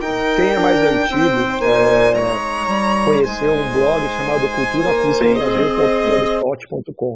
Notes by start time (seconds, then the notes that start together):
0.00 D#4 A#4 G5
0.55 D4
1.08 C4 C5
1.59 A#3 G#5
2.14 G#3 C#5 A#5
2.67 G3
3.21 G#3 C5 G#5
4.84 A#3
5.34 C4 G#4 D#5